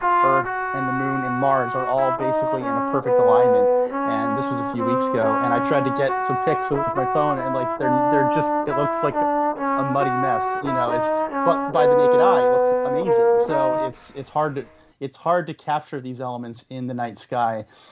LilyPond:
\new Staff \with { instrumentName = "trombone" } { \time 4/4 \tempo 4 = 138 f'4 fis'2.~ | fis'8 e'8 dis'4 cis'4 b4~ | b4 cis'2 c'4 | cis'2 fis'4. e'8 |
fis'4 e'4 d'2 | e'4 d'4 cis'4 fis'4~ | fis'8 e'8 dis'4 cis'4 b4~ | b2 ais4 dis'4 | }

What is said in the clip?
Earth, and the moon and Mars are all basically in a perfect alignment. And this was a few weeks ago, and I tried to get some pics with my phone, and like they're they're just it looks like a muddy mess. You know, it's but by the naked eye, it looks amazing. So it's it's hard to it's hard to capture these elements in the night sky,